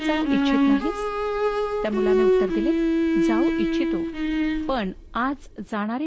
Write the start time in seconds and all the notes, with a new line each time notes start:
0.00 D#4
0.25 C#4
0.80 G#4
1.93 F#4
2.48 E4
4.13 D#4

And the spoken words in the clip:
जाऊ इच्छित नाहीस? त्या मुलाने उत्तर दिले जाऊ इच्छितो पण आज जाणारे